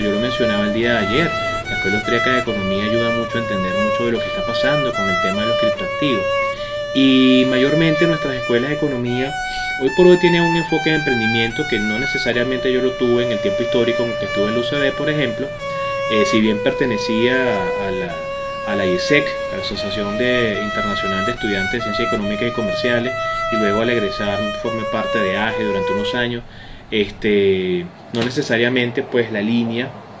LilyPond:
\new Staff \with { instrumentName = "violin" } { \time 4/4 \tempo 4 = 73 d''4 e''4 fis''8 e''8 d''4 | cis''4 d''4 e''8 d''8 cis''4 | d''2. fis''4 | a''4 g''4 fis''4 d''4~ |
d''2. cis''4 | b'2 cis''2 | dis''4 e''4 fis''8 e''8 dis''4 | e''4 dis''4 cis''4 b'4 | }